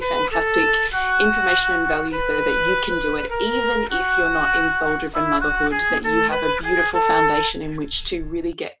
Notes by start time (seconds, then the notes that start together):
0.00 B4
0.31 A4
0.91 F#4
2.11 B4
3.29 A#4
3.89 F#4
5.13 E4
5.40 F#4
5.70 G#4
6.04 A4
6.31 B4
6.63 G#4
6.93 A4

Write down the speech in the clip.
fantastic information and value so that you can do it, even if you're not in soul driven motherhood, that you mm. have a beautiful foundation in which to really get